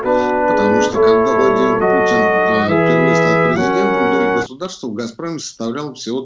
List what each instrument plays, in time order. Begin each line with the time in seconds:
0.00 tuba B3, trombone D4, horn F#4, trumpet B4
0.48 horn G#4
0.89 tuba A3, trombone E4, horn A4, trumpet C#5
1.36 tuba G3
1.80 tuba F#3, trombone F#4, trumpet D#5
2.66 tuba E3, trombone G#4, horn B4, trumpet E5
3.53 tuba F#3, trombone C#4, horn A#4, trumpet F#5